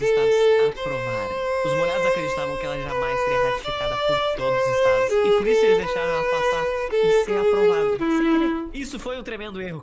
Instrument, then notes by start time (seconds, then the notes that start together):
violin
0.00 A4
0.76 C5
2.88 B4
3.64 D5
4.39 C5
5.09 G#4
5.45 A4
5.81 B4
6.90 A4
7.27 G#4
7.99 E4